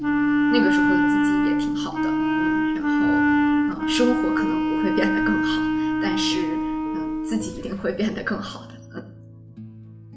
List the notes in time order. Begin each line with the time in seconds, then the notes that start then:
0.00 D4
1.92 D#4
2.80 D4
3.76 D#4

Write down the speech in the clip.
那个时候的自己也挺好的，嗯，然后。呃，生活可能不会变得更好，但是，嗯，自己一定会变得更好的。